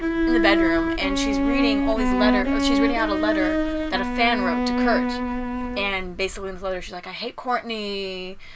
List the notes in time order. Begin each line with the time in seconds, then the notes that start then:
0.00 E4
1.00 C#4
1.96 B3
2.45 C#4
2.96 D#4
3.92 B3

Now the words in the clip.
in the bedroom and she's reading all these letter. uh, She's reading out a letter that a fan wrote to Kurt. And basically in this letter, she's like, "I hate Courtney,